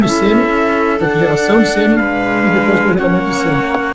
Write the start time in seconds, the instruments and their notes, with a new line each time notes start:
0.00 cello C#4, saxophone E4, viola A4, trumpet E5
0.97 saxophone D4, cello D4, trumpet F#5
1.96 cello G#3, viola B4, trumpet F5
2.94 cello A#3, saxophone C#4, viola C#5, trumpet F#5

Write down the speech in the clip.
de sêmen, refrigeração de sêmen Boa. e depois congelamento de sêmen.